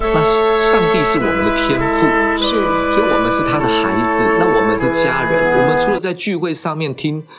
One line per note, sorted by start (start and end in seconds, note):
0.00 1.19 A3
0.00 1.18 A4
0.00 1.20 C#5
0.00 2.38 E5
1.19 3.59 G#3
1.19 5.39 E4
1.19 1.79 B4
1.79 2.39 A4
2.40 3.58 B4
2.40 3.59 D5
3.58 4.78 A3
3.58 4.78 A4
3.58 4.79 C#5
4.78 5.98 E3
4.78 5.98 G#4
4.78 5.99 B4
5.40 5.99 B3